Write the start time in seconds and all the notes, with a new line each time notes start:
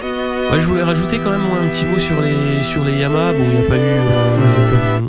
0.00 B3 F#4 D#5
0.66 E3 G4 E5
3.07 A3 C4 A4
3.70 B3 D4 D5
4.04 G4
4.35 C4 E5
4.70 B3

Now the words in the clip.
Ouais, je voulais rajouter quand même moi un petit mot sur les sur les Yamaha. Bon, il y a pas eu. euh, On les a pas vus.